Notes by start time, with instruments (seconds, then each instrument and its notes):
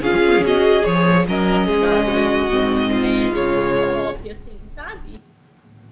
0.00 cello C#4, viola F4, violin G#4 F5
0.42 viola F#4, violin D#5
0.84 cello F3, viola G#4, violin C#5
1.27 cello F#3, viola C#4, violin A#4 D#5
1.66 cello G#3, violin G#4
2.07 violin F#4
2.50 cello G#2, viola C4
2.91 violin F4
3.31 cello C#3, viola G#3, violin C#5